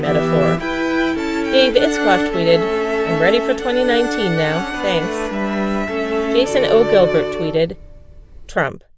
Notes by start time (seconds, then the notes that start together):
0.00 E3 B3 G4 E5
0.59 E4 B4 G5
1.14 C#4 A4 A5
1.44 G5
1.73 D4 F#5
2.31 A3 C#4 E5
3.58 D4 F#5
4.46 C#4
4.72 B3 B4
5.02 A3
5.30 G3 E5
5.86 A3 C#4 A4
6.44 D3 F#4 D5